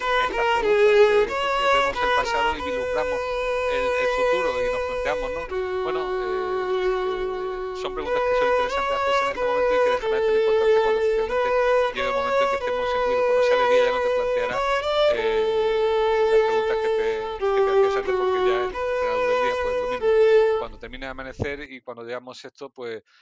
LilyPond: \new Staff \with { instrumentName = "violin" } { \time 4/4 \tempo 4 = 93 b'8 ais'8 gis'4 cis''4 b'8 ais'8 | b'1~ | b'8 fis'2.~ fis'8~ | fis'8 b'4 cis''4 b'4 a'8~ |
a'4. b'4 cis''4 b'8~ | b'2~ b'8 cis''8 d''8 a'8~ | a'2. g'4 | fis'4 b'2 a'4 | }